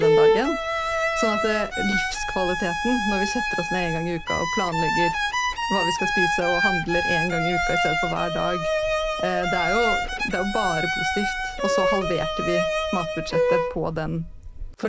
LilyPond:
\new Staff \with { instrumentName = "violin" } { \time 4/4 \tempo 4 = 140 a'4 e''2. | fis''4 gis''2.~ | gis''2 b''4 a''4 | gis''8 b''8 ais''4 gis''4 g''4 |
gis''4 f''2 dis''4~ | dis''2 f''4. fis''16 gis''16 | fis''2. cis''4 | dis''2. b'4 | }